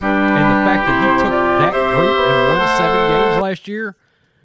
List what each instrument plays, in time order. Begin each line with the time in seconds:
0.01 bassoon G3, clarinet D4, oboe G4, flute B4
0.83 bassoon C3, clarinet E4, flute C5
1.27 clarinet F4, flute D5
1.71 bassoon C4, clarinet G4, oboe C5, flute E5
2.16 bassoon B3
2.54 bassoon A3, clarinet A4, flute F#5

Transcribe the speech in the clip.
and the fact that he took that group and won seven games last year,